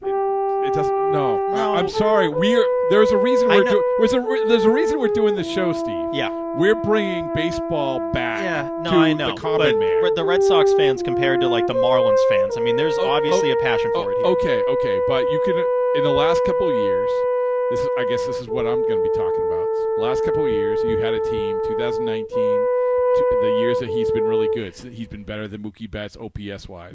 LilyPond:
\new Staff \with { instrumentName = "horn" } { \time 4/4 \tempo 4 = 78 g'2~ g'8 a'8 b'4~ | b'4. a'4 gis'8 e'4~ | e'1~ | e'16 a'4 g'4 f'4 c''8.~ |
c''16 ais'2 b'4.~ b'16~ | b'1 | a'1~ | a'4 b'2 a'4 | }